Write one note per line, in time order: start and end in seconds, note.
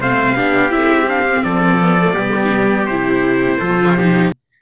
0.00 0.36 A3
0.00 0.36 C4
0.00 0.36 C5
0.00 0.72 F5
0.36 0.71 B3
0.36 0.69 D4
0.36 1.44 G4
0.69 1.44 C4
0.69 1.06 E4
0.69 1.08 E5
1.07 1.25 D4
1.07 1.43 F5
1.29 1.80 C4
1.43 2.15 F3
1.43 2.13 A4
1.43 2.86 D5
1.80 1.98 B3
1.99 2.17 A3
2.13 2.87 G3
2.13 2.90 B3
2.13 3.58 G4
2.86 3.59 C3
2.86 3.62 E4
2.86 4.30 C5
3.59 4.32 F3
3.59 3.97 F4
3.59 3.95 A4
3.96 4.32 D#4
3.96 4.32 G4